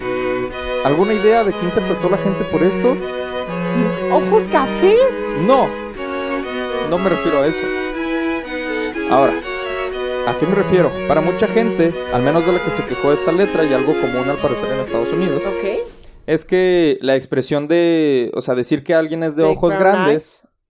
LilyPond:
<<
  \new Staff \with { instrumentName = "violin" } { \time 4/4 \tempo 4 = 121 b'4 dis''4 fis''4 dis''4 | cis''2 dis''4 cis''4~ | cis''4 dis''4 b'2 | cis''4 dis''4 e''4 fis''4 |
gis''4 fis''4 gis''4 fis''8 e''8 | dis''4 cis''2. | dis''4 f''4 fis''8 ais''8 gis''4 | f''4 dis''4 cis''2 | }
  \new Staff \with { instrumentName = "violin" } { \time 4/4 fis'4 b'4 cis''4 b'4~ | b'4 ais'4 b'2~ | b'4 ais'4 gis'2 | fis'2 cis''4 b'4~ |
b'4. a'8 gis'4 cis''4 | b'2 ais'2 | b'2 cis''4 gis'4~ | gis'8 cis''4 c''8 gis'4 ais'4 | }
  \new Staff \with { instrumentName = "viola" } { \time 4/4 dis'4 fis'2 gis'4~ | gis'4 fis'2 gis'4 | fis'4 dis'2. | cis'4 b8 ais8 gis'4 fis'4 |
e'4 dis'4 e'4 fis'4~ | fis'4 gis'4 fis'2~ | fis'4 gis'4 fis'4 dis'4 | f'8 fis'8 gis'4 f'2 | }
  \new Staff \with { instrumentName = "cello" } { \time 4/4 b,4 b4 ais4 gis8 fis8 | e4 fis4 b4 f4 | fis4 g4 gis2 | ais4 b4 cis'4 dis'4 |
e'4 b4 cis'8 b8 ais4 | b4 e4 fis2 | b4 ais8 gis8 ais4 c'4 | cis'4 gis4 cis'4 ais4 | }
>>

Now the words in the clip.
¿Alguna idea de qué interpretó la gente por esto? ¿Ojos cafés? No. No me refiero a eso. Ahora, ¿a qué me refiero? Para mucha gente, al menos de la que se quejó de esta letra y algo común al parecer en Estados Unidos, es que la expresión de, o sea, decir que alguien es de Big ojos grandes,